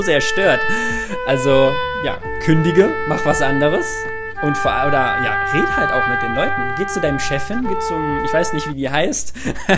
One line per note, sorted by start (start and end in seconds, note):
0.00 1.07 A4
1.09 2.18 B4
2.21 4.35 A4
4.35 7.62 G4
7.63 8.72 A4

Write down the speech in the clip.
sehr stört? Also, ja, kündige, mach was anderes. Und vor, oder ja, red halt auch mit den Leuten. Geh zu deinem Chefin, geh zum, ich weiß nicht, wie die heißt,